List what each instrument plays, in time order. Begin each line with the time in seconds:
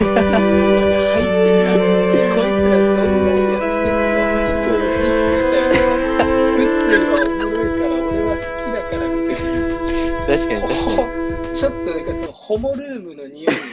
0.00 cello G3, viola G4, violin B4 D5
1.20 cello F#3, viola A4, violin A4
1.78 violin C5
2.39 cello G3, viola G4, violin B4
2.98 viola F#4
3.60 cello G#3, viola E4, violin E5
4.80 cello A3, violin C5
5.41 cello B3
6.00 cello C4, violin A4
6.62 cello D4
7.19 cello E4, violin G#4 B4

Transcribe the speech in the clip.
ムっていうのに入ってさこいつらどんなんやってんのっていうのをクリックしたらさうっすいはおもろいから俺は好きだからみたい確かにな確かに。ほちょっとなんかそのホモルームの匂い